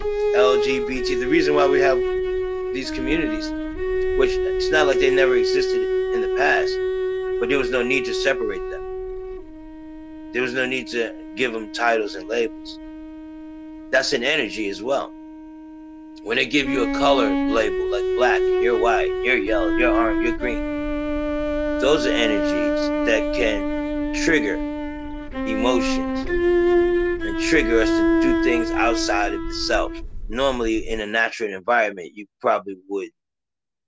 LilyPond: \new Staff \with { instrumentName = "viola" } { \time 4/4 \tempo 4 = 64 gis'4 fis'2 dis'4 | fis'1~ | fis'2 dis'2~ | dis'1~ |
dis'4.~ dis'16 cis'4 fis'4~ fis'16~ | fis'8. e'4 d'2~ d'16~ | d'2. c'4 | f'4 e'2. | }